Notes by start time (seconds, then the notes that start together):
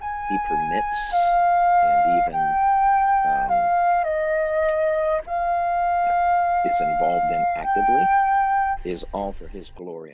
0.00 G#5
1.11 F5
2.32 G5
3.48 F5
4.04 D#5
5.26 F5
7.61 G5